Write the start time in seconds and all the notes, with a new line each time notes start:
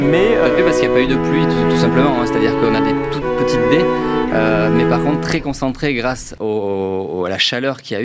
0.00 B2 D#4 F#4 B4
1.04 E3 B3 E4 G#4
2.13 C#3 C#4 A4
3.20 D#3 B3 F#4 B4
4.01 A4
4.29 E3 E4 G#4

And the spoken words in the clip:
mais Tout à euh, fait parce qu'il n'y a pas eu de pluie tout, tout simplement. hein. C'est-à-dire qu'on a des toutes petites baies, euh, mais par contre très concentrées grâce au- au- à la chaleur qu'il y a